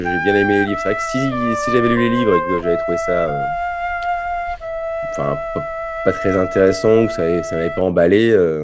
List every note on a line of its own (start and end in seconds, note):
0.04 0.67 G5
0.67 1.30 E5
1.30 1.95 D5
1.95 2.60 C5
2.61 3.26 E5
3.26 4.57 F5
4.59 7.81 E5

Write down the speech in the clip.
J'ai bien aimé les livres. C'est vrai que si, si j'avais lu les livres et que j'avais trouvé ça enfin, pas, très intéressant ou ça ne m'avait pas emballé,